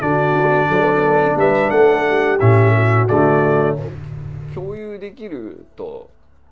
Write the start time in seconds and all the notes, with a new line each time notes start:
0.00 D3 D4 F#4 D5
0.67 F#3 A4
1.36 G3 B4 E5
1.70 A3 A4 F#5
2.08 G4
2.39 A2 C#4 E5
2.75 F#4
3.08 D3 A3 D5